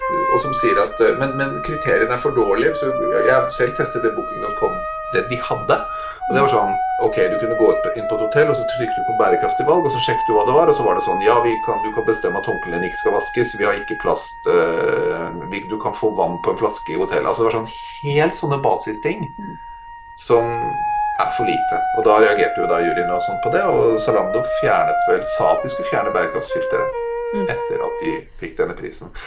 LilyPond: \new Staff \with { instrumentName = "flute" } { \time 4/4 \tempo 4 = 68 c''8 d''8 dis''2 d''4 | dis''2. fis''4 | dis''4 e''4 fis''4 a''4 | gis''4 a''8 gis''2~ gis''8 |
ais''1~ | ais''2. gis''4 | fis''4 f''2 dis''4 | f''8 dis''8 cis''4 c''8 ais'4. | }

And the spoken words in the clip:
og som sier at Men, men kriteriene er for dårlige. Så jeg har selv testet det booking.com, det de hadde. Og det var sånn OK, du kunne gå inn på et hotell, og så trykket du på bærekraftig valg, og så sjekket du hva det var, og så var det sånn Ja, kan, du kan bestemme at håndklærne ikke skal vaskes, vi har ikke plast øh, vi, Du kan få vann på en flaske i hotellet. Altså det var sånn helt sånne basisting som er for lite. Og da reagerte jo da juryen og sånn på det, og Zalando fjernet vel, sa at de skulle fjerne bærekraftsfilteret. Mm. Etter at de fikk denne prisen.